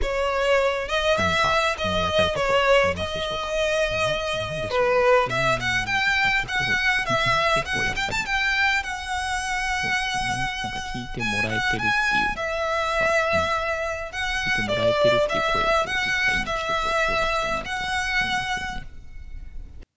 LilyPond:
\new Staff \with { instrumentName = "violin" } { \time 4/4 \tempo 4 = 102 cis''4. dis''8 e''4 dis''4 | cis''4 dis''2. | b'4 e''8 fis''8 g''4 fis''4 | e''4 fis''8 g''16 a''16 g''4 fis''4~ |
fis''2. gis''8 fis''8 | gis''4 e''2. | fis''4 d''4 e''4 fis''4 | e''2 fis''2 | }